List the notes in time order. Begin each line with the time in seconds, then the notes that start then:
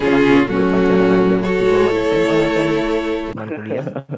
0.00 C#3 C#4 F4 G#4
0.46 F#3 A3 C#4 F#4
1.43 F#4 A4 C#5
1.66 G#3
1.90 A3 E4